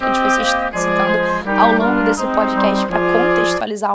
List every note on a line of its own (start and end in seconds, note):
0.00 0.70 C4
0.00 0.37 C4
0.00 0.71 G4
0.00 0.72 D#5
0.37 0.71 A#3
0.71 1.44 F3
0.71 1.44 G#3
0.71 1.43 G#4
0.71 1.07 D5
1.07 1.43 C5
1.44 2.16 G3
1.44 1.82 D#4
1.44 1.80 G4
1.44 2.17 A#4
1.80 2.18 D4
1.80 2.16 F4
2.16 2.54 G#3
2.16 2.88 C4
2.16 2.88 D#4
2.16 2.90 C5
2.54 2.88 G3
2.88 3.61 F3
2.88 3.61 F4
2.88 3.61 G#4
2.88 3.61 D5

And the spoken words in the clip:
que a gente foi citando ao longo desse podcast para contextualizar